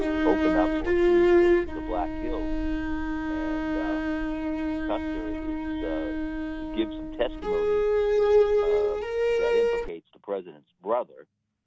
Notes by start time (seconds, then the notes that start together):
0.00 D#4
0.85 F4
1.66 D#4
7.42 G#4
9.02 A#4